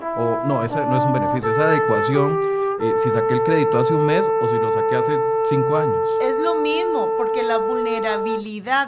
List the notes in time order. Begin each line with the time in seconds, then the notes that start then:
0.00 E4
0.69 D4
1.42 A4
2.13 G4
2.79 A4